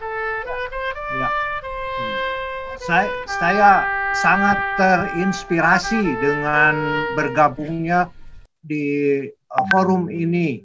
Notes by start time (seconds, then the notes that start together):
0.00 A4
0.45 B4
0.71 C5
0.94 D5
1.62 C5
2.80 B4
3.26 G4
5.57 F4
5.82 G4
6.03 A4
6.52 A#4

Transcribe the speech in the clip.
Ya. Ya. Hmm. Saya, saya sangat terinspirasi dengan bergabungnya di uh, forum ini.